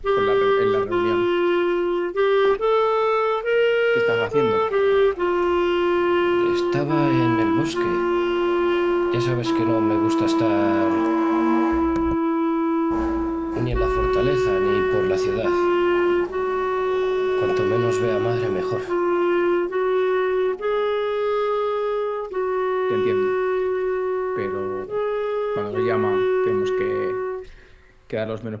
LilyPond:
\new Staff \with { instrumentName = "clarinet" } { \time 4/4 \tempo 4 = 70 g'4 f'4. g'8 a'4 | ais'4 a'8 g'8 f'2 | e'4 f'2 e'4~ | e'1 |
fis'2 f'4 fis'4~ | fis'2 f'4 fis'4 | gis'2 fis'2~ | fis'4 gis'4 fis'2 | }